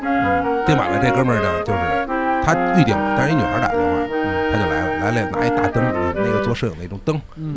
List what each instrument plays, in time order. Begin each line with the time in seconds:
0.00 bassoon C#4, clarinet C#4, oboe G#4, flute F5
0.22 bassoon B3
0.42 bassoon A#3, oboe A#4, flute F#5
0.61 bassoon C4, clarinet D#4
0.83 bassoon C#4, clarinet F4, oboe G#4, flute F5
1.03 clarinet F#4, oboe A#4
1.23 bassoon G#3, clarinet G#4, oboe C5, flute D#5
1.65 bassoon A#3, clarinet A#4, oboe C#5, flute F5
1.87 bassoon C#4
2.06 bassoon C4, clarinet E4, oboe G4, flute G5
2.46 bassoon F3, clarinet C4, oboe G#4, flute F5
2.87 bassoon G3, clarinet D#4, oboe A#4, flute G5
3.27 bassoon G#3, oboe C5, flute F5
3.68 bassoon A#3, clarinet D4, oboe A#4
4.06 bassoon D#3, clarinet D#4, flute G5
5.32 bassoon A#3, clarinet D4, flute F5
5.53 oboe G#4
5.70 bassoon C4, clarinet D#4, oboe G4, flute D#5
5.91 clarinet F4, oboe A4
6.13 bassoon G3, clarinet G4, oboe B4, flute D5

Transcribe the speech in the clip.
嗯订满了，这哥们儿呢就是他预定了，但是一女孩打电话，嗯。他就来了，来了拿一大灯，你们那个做摄影那种灯，嗯。